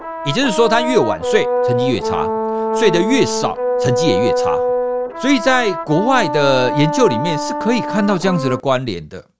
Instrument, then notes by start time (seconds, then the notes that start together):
trombone
0.00 E4
0.45 D#4
1.19 B3
1.98 A3
3.53 B3
5.10 E4
5.87 D4
8.22 C4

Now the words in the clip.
也就是说，他越晚睡，成绩越差；睡得越少，成绩也越差。所以在国外的研究里面，是可以看到这样子的关联的。